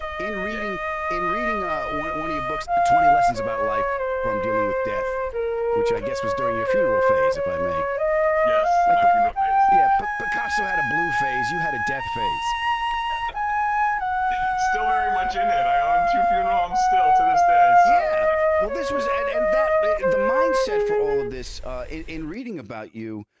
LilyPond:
\new Staff \with { instrumentName = "flute" } { \time 4/4 \tempo 4 = 90 dis''1 | f''4 cis''4 c''2 | ais'4 cis''4 c''4 cis''4 | dis''4 f''4 g''4 gis''4~ |
gis''2 ais''2 | gis''4 fis''2 f''4~ | f''4 fis''4 f''4 dis''4 | cis''4 dis''4 c''4 gis'4 | }